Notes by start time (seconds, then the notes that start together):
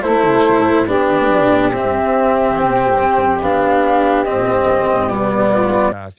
0.00 A3 E4 A4 C5
0.85 B3 D4 G4 D5
1.71 C4 E5
2.57 G5
3.41 B3 D4 F5
4.24 C4 D#5
5.08 G3 B3 D5
5.50 F4